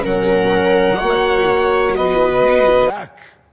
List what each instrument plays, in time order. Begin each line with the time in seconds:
0.00 bassoon F#3, horn C#4, viola A#4, violin F#5
0.98 bassoon A#3, horn F#4, viola C#5
1.95 bassoon B3, viola B4, violin D#5